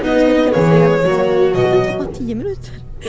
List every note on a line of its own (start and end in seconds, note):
0.00 1.04 B3
0.00 0.53 B3
0.00 0.51 D#4
0.00 0.51 D#5
0.51 1.06 E3
0.51 1.03 G#4
0.51 1.53 C#5
1.03 1.54 F#3
1.03 1.56 A#3
1.03 2.06 F#4
1.53 2.06 B2
1.53 2.07 F#3
1.53 2.05 D#5